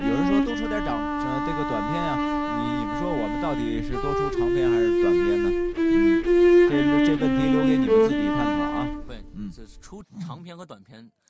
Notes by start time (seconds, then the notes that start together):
0.00 C#4
0.47 D4
3.92 G4
4.34 F4
5.76 E4
6.25 F4
6.71 D4
7.19 C4
7.87 A3
8.09 D4